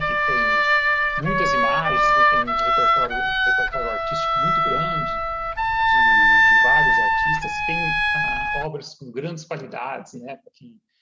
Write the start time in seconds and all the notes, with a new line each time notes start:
0.00 D5
1.24 C#5
1.83 D5
2.46 E5
3.09 F#5
3.71 E5
5.56 A5
7.41 G#5